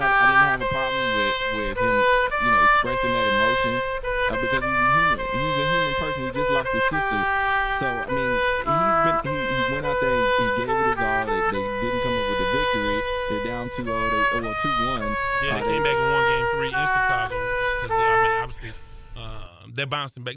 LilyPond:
\new Staff \with { instrumentName = "oboe" } { \time 4/4 \tempo 4 = 104 g'4 c''2 b'4 | d''4 c''2 b'8 c''8 | d''4 c''2 b'8 c''8 | g'2 b'4 e'4 |
c''4 b'4. a'8 g'8 a'8 | b'1 | cis''4 dis''4 cis''4 ais'4~ | ais'4 fis'4 b'4 a'4 | }